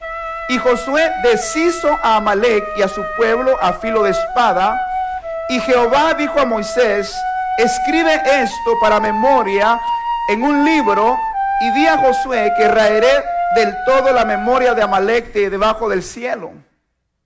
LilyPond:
\new Staff \with { instrumentName = "flute" } { \time 4/4 \tempo 4 = 127 e''2 fis''4 e''4~ | e''4 dis''2. | e''4 fis''2 e''4~ | e''2. fis''4~ |
fis''4 g''4 ais''4 a''4 | ais''2 a''2 | g''2 f''4 e''4 | f''4 fis''2. | }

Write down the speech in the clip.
Y Josué deshizo a Amalek y a su pueblo a filo de espada, y Jehová dijo a Moisés, escribe esto para memoria en un libro y di a Josué que raeré del todo la memoria de Amalek de debajo del cielo.